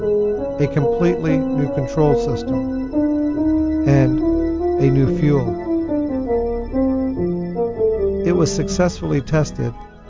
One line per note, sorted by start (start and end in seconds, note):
0.00 0.37 G#3
0.37 0.80 C#4
0.80 1.23 A#3
1.26 1.65 C4
1.65 2.06 C#4
2.06 2.46 A#3
2.46 2.88 C4
2.92 3.34 D4
3.36 4.20 D#4
4.20 4.59 E4
4.59 5.01 F4
5.05 5.45 F3
5.45 5.65 F4
5.65 5.86 E4
5.88 6.08 D4
6.08 6.26 C4
6.26 6.68 A#3
6.73 7.15 C4
7.17 7.55 F3
7.55 7.76 A#3
7.77 7.97 A3
7.97 8.81 G3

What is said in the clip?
a completely new control system, and a new fuel. It was successfully tested